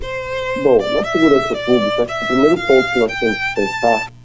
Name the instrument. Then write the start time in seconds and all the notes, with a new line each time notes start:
violin
0.02 C5
0.79 D5
1.03 E5
1.54 D5
2.08 E5
2.55 F5
3.08 G5
3.55 A5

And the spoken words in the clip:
Bom, na segurança pública, acho que o primeiro ponto que nós temos que pensar